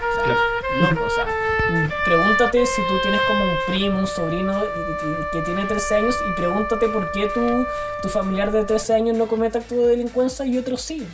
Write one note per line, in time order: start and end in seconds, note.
0.00 0.62 A#4
0.62 0.94 C5
0.95 1.25 A#4
1.25 1.88 A4
1.89 2.52 D5
2.55 3.79 C5
3.79 8.84 D5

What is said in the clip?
O sea, Claro. Loco, o sea, pregúntate si tú tienes como un primo, un sobrino que tiene 13 años y pregúntate por qué tú, tu familiar de 13 años no comete actos de delincuencia y otros sí.